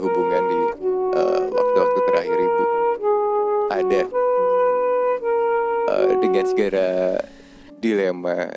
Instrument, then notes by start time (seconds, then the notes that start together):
saxophone
0.00 A#4
0.77 F#4
1.51 B4
2.23 A#4
2.97 G#4
3.70 F#4
4.11 B4
5.19 A#4
5.93 F#4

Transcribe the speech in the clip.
hubungan di eh, waktu-waktu uh, terakhir ibu. Ada uh, dengan segala dilema,